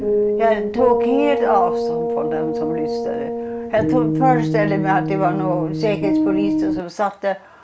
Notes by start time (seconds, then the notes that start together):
0.00 G#3
0.76 A#3
3.78 D#3
6.00 D#4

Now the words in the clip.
jag tog helt avstånd från dem som lyssnade. Jag tog, föreställde mig att det var några säkerhetspoliser som satt där